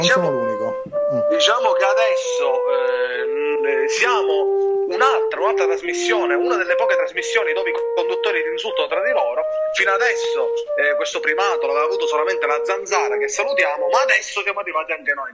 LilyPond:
\new Staff \with { instrumentName = "horn" } { \time 4/4 \tempo 4 = 135 c''2 d''4. c''8~ | c''4 b'2 a'4~ | a'4 g'2 a'4 | g'4 f'2 c''4 |
ais'2.~ ais'8 c''8 | d''4 dis''4 ais'2 | d''4 ais'2.~ | ais'4 gis'4 cis''4 c''4 | }